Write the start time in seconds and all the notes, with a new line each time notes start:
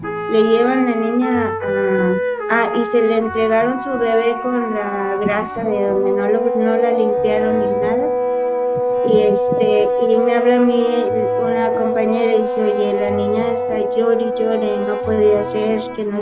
0.03 G#4
1.21 A4
1.60 B4
2.39 G#4
3.20 F#4
5.61 B3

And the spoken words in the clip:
le llevan la niña a y se le entregaron su bebé con la grasa de donde no, lo, no la limpiaron ni nada. Y, este, y me habla a mí una compañera y dice, oye, la niña está llori, llore, no puede hacer, que no